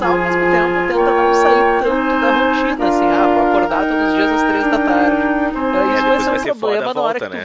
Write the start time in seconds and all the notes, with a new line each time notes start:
0.00 F3 F4 G#4 G#5
0.92 A#3 C#5 G5
1.82 C4 D#4 C5 G#5
2.77 D4 F4 A#4 F5
3.68 D#4 G5
4.60 D4
5.53 C4 C5 G#5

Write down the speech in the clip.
ao mesmo tempo tenta não sair tanto da rotina, assim, ah, vou acordar todos os dias às três da tarde. É, isso vai ser um vai ser problema na hora volta, que tu né?